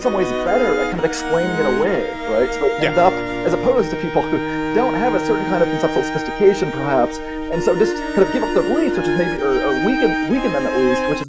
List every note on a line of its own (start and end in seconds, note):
0.00 0.95 B3
0.00 2.81 D#4
0.00 0.48 F#4
0.00 0.46 D#5
0.46 0.95 G#4
0.46 0.93 F5
0.96 1.40 A#3
0.96 10.34 A#4
0.96 1.86 F#5
1.40 1.87 G#3
1.86 2.82 A#3
1.86 3.74 F5
2.82 3.76 A#2
2.82 3.76 D4
3.76 6.57 D#3
3.76 7.51 D#4
3.76 7.51 G5
6.59 7.53 D#4
7.51 9.40 D4
7.51 7.98 F4
7.51 8.92 A#5
7.98 8.45 D#4
8.46 9.38 F4
8.93 9.38 G#5
9.38 11.24 D#4
9.38 10.33 D#4
9.38 10.29 G5
10.29 11.24 C4
10.29 11.24 C5
10.29 11.23 G#5